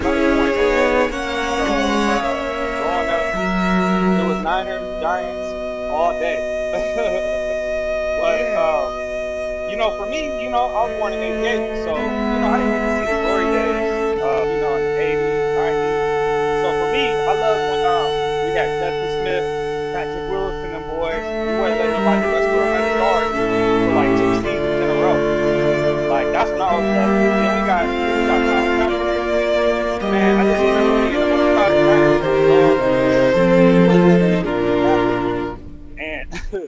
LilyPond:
<<
  \new Staff \with { instrumentName = "violin" } { \time 4/4 \tempo 4 = 54 cis''4 fis''4 e''2 | dis''1~ | dis''2~ dis''8. e''4~ e''16~ | e''8. fis''2.~ fis''16~ |
fis''2. e''4~ | e''2 d''2 | e''4 f''4 d''4 dis''4 | d''4 c''2 ais'4 | }
  \new Staff \with { instrumentName = "violin" } { \time 4/4 gis'4 cis''2 ais'4 | b'1~ | b'2.~ b'8. a'16~ | a'1~ |
a'2.~ a'8 ais'8 | g'8 ais'8 a'8 g'8 f'2 | g'4 f'2 g'4 | f'8 ais'4. a'4 f'4 | }
  \new Staff \with { instrumentName = "viola" } { \time 4/4 e'8 dis'8 cis'2 fis'4~ | fis'1~ | fis'2~ fis'8. b4 cis'16~ | cis'8. d'2.~ d'16~ |
d'1~ | d'4 cis'4 a2 | ais4 c'4 ais4. c'8 | d'8 f'8 g'8 dis'8 c'8 f'16 dis'16 d'4 | }
  \new Staff \with { instrumentName = "cello" } { \time 4/4 cis'8 b8 ais8 gis8 ais4 fis4 | b1~ | b4.~ b16 a4 gis4 a16~ | a8. d2.~ d16~ |
d2. a8. g16 | a4 a,4 d2 | g4 a4 ais4 g8 a8 | ais8 d8 dis8 c8 f4 ais,4 | }
>>